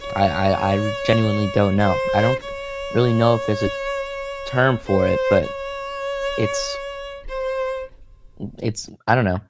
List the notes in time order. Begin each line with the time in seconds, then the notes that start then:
0.00 C#5
1.78 C5
2.40 C#5
4.87 C5
5.42 C#5
7.28 C5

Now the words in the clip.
I, I I genuinely don't know. I don't really know if there's a term for it, but it's it's I don't know.